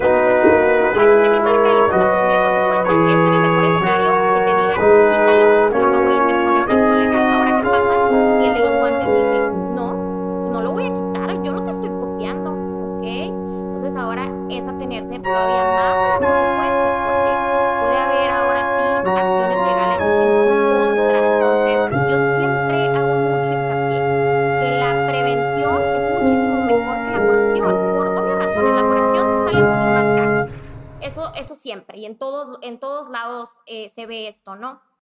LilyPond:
<<
  \new Staff \with { instrumentName = "trumpet" } { \time 4/4 \tempo 4 = 63 b'4. cis''8 dis''4 cis''4~ | cis''4 b'4 cis''4 dis''4 | f''2 fis''2~ | fis''1 |
ais''4 gis''2. | ais''4 gis''4. fis''8 f''4~ | f''1~ | f''4 dis''2 f''4 | }
  \new Staff \with { instrumentName = "horn" } { \time 4/4 fis'4 gis'8 ais'8 b'2 | ais'4 gis'4 fis'8 f'8 dis'4 | gis'4 cis''8 b'8 ais'2~ | ais'1 |
cis''1~ | cis''2 c''4 gis'4~ | gis'1 | ais'2 gis'2 | }
  \new Staff \with { instrumentName = "trombone" } { \time 4/4 dis'4 e'4 fis'4 gis'4 | fis'4 dis'4 cis'4 gis'8 fis'8 | f'8 dis'8 cis'2.~ | cis'1 |
fis'4 f'2. | fis'8 f'8 dis'8 cis'8 dis'4 cis'4~ | cis'1~ | cis'2 c'4 gis4 | }
  \new Staff \with { instrumentName = "tuba" } { \time 4/4 b8 ais8 gis4 fis4 e4 | fis4 gis4 ais4 c'4 | cis'8 c'8 ais8 gis8 fis2~ | fis1~ |
fis4 cis'2. | fis4 gis2 cis4~ | cis2. cis'8 c'8 | ais8 gis8 fis4 gis4 cis4 | }
>>